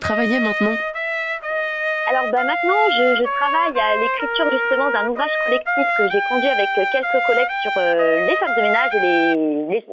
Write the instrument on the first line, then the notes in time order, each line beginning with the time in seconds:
trumpet
0.02 D#5
0.94 E5
1.41 D#5
2.37 F5
3.23 C#5
3.75 C5
4.18 A#4
5.15 D#5
5.65 F5
6.09 G5
7.02 F5
7.49 G5
7.98 D#5
8.45 F5
8.90 G5